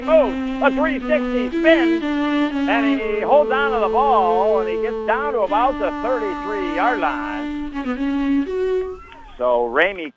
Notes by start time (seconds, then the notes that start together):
0.00 C4
1.01 B3
1.52 E4
2.01 D4
2.50 C#4
2.98 A3
5.48 D4
7.72 C#4
7.84 B3
7.96 C#4
8.46 F#4